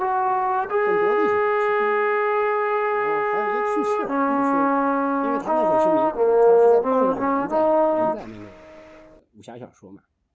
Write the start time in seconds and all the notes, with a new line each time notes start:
0.00 F#4
0.69 G#4
4.07 C#4
5.46 D#4
6.14 A#3
6.82 C4
7.17 C#4
7.49 D#4